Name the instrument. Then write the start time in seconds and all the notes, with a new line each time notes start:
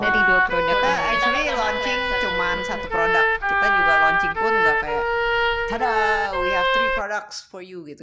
oboe
0.02 F#4
0.49 B4
0.97 C#5
1.45 B4
2.90 A4
3.41 G4
4.35 A4
4.86 A#4
5.79 A4
6.32 C5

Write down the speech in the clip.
dari dua produk Kita Kita actually launching cuman satu produk. Kita juga launching pun nggak kayak tada we have three products for you gitu.